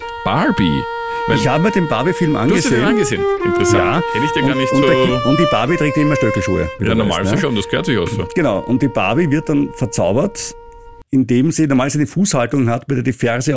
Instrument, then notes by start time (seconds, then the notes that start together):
violin
0.00 A#4
2.83 G#4
3.15 G4
3.40 F4
3.95 A#4
4.52 C5
5.08 D5
5.67 C5
6.78 A#4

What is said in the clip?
Barbie. Weil Ich habe mir den Barbie-Film du hast angesehen. den angesehen. Interessant. Ja. Hätte ich dir und, gar nicht und, so. der, und die Barbie trägt immer Stöckelschuhe. ja, normal ne? schon, das gehört sich auch so. Genau. Und die Barbie wird dann verzaubert, indem sie normal eine Fußhaltung hat, bei der die Ferse Mhm.